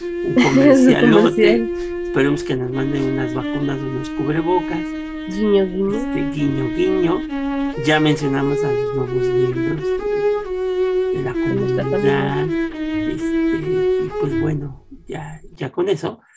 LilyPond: \new Staff \with { instrumentName = "viola" } { \time 4/4 \tempo 4 = 132 f'1~ | f'2 dis'4. d'8 | dis'1~ | dis'4 cis'4 dis'2 |
cis'4 ais'4 gis'2 | fis'4 e'8 fis'8 gis'4 fis'4~ | fis'4 e'8 fis'8 gis'4 fis'8 e'8 | dis'4 e'4 fis'4 gis'8 e'8 | }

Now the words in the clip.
un comercialote. Esperemos que nos manden unas vacunas o unos cubrebocas. Guiño, guiño. Este, guiño, guiño. Ya mencionamos a los nuevos miembros de, de la comunidad. Este, y pues bueno, ya, ya con eso